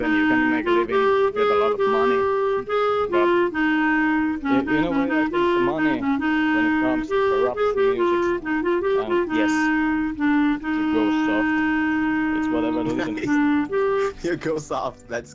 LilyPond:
\new Staff \with { instrumentName = "clarinet" } { \time 4/4 \tempo 4 = 136 dis'4. f'8 g'4 gis'4 | g'2 gis'4 f'4 | dis'2 cis'8 dis'8 cis'8 dis'8 | f'4 dis'8 cis'8 dis'2 |
g'4 gis'8 g'8 f'4 dis'8 f'8 | g'8 f'8 dis'2 d'4 | dis'1~ | dis'2 d'4 g'4 | }